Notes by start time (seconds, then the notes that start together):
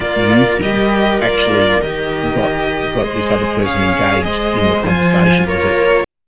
0.00 A#3 F4 A#4 D5
0.60 G3 G4 D#5
1.20 A#3 F4 D5
1.81 D#3 G4 D#5
3.01 G#3 G#4 C5
3.61 C#4 C#5 F5
4.22 G#3 C5 D#5
4.83 F3 F4 G#5
5.44 A#3 A#4 C#5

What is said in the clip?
you think actually got got this other person engaged in the conversation? Was it?